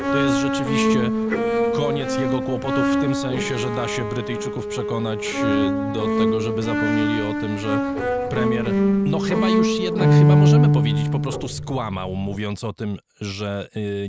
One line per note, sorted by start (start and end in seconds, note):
0.00 0.65 C#4
0.65 1.32 A3
1.34 2.01 A#3
2.01 2.64 C4
2.64 3.30 C#4
3.35 5.32 G#3
5.32 5.98 C#4
5.98 6.63 A3
6.63 7.63 D4
7.63 7.97 C#4
7.98 8.32 B3
8.34 8.64 A3
8.64 9.31 G3
9.33 9.99 A3
9.99 11.33 D3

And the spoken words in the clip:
To jest rzeczywiście koniec jego kłopotów w tym sensie, że da się Brytyjczyków przekonać e, do tego, żeby zapomnieli o tym, że premier no chyba już jednak, chyba możemy powiedzieć, po prostu skłamał, mówiąc o tym, że y,